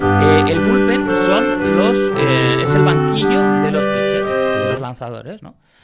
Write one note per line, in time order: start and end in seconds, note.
0.00 0.52 G2
0.00 0.52 B3
0.00 0.52 D4
0.00 0.51 G4
0.51 1.06 G3
0.51 2.11 D4
0.51 1.04 G4
0.51 1.04 B4
1.04 1.60 F#3
1.04 1.57 A4
1.04 1.58 C5
1.58 2.13 G3
1.58 2.66 G4
1.58 2.11 B4
2.13 2.65 C3
2.13 2.66 E4
2.13 3.19 A4
2.65 3.18 D3
2.65 2.92 D4
2.65 3.17 F#4
2.92 3.19 C4
3.17 4.24 G3
3.17 3.73 B3
3.17 3.70 D4
3.17 3.71 G4
3.71 4.78 G4
3.71 4.26 B4
3.71 4.23 D5
4.23 4.78 C4
4.23 4.78 C5
4.23 4.76 D#5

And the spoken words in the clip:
el bullpen son los, es el banquillo de los pitchers, de los lanzadores, ¿no?